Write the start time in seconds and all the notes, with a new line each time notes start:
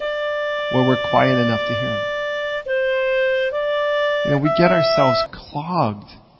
0.00 D5
2.65 C5
3.51 D5
4.43 E5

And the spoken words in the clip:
where we're quiet enough to hear him. You know, we get ourselves clogged.